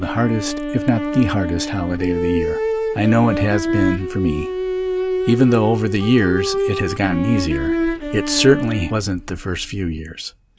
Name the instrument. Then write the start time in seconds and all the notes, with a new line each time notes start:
viola
0.00 D4
1.99 A4
3.00 D4
3.50 E4
3.99 F#4
5.99 G4
6.99 C#4
7.49 E4
7.99 D4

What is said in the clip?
the hardest, if not the hardest, holiday of the year. I know it has been for me. Even though over the years it has gotten easier, it certainly wasn't the first few years.